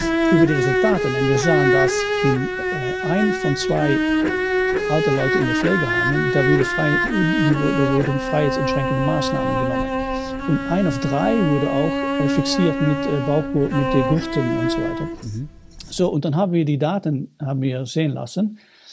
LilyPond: \new Staff \with { instrumentName = "cello" } { \time 4/4 \tempo 4 = 127 e'4 fis'4 gis'4 fis'4 | gis'4 fis'2. | dis'4 fis'4 gis'4 fis'8 dis'8 | f'4 fis'4 f'4 dis'4 |
cis'4 c'2.~ | c'2 cis'2~ | cis'1~ | cis'4 c'4 e'2 | }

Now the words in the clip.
über die Resultate. Denn wir sahen, dass in äh, ein von zwei alte Leute in den Pflegeheimen, da, wurde frei, die, da wurden freiheitsentschränkende Maßnahmen genommen. Und ein auf drei wurde auch äh, fixiert mit äh, Bauchgurt, mit den Gurten und so weiter. Mhm. So, und dann haben wir die Daten haben wir sehen lassen.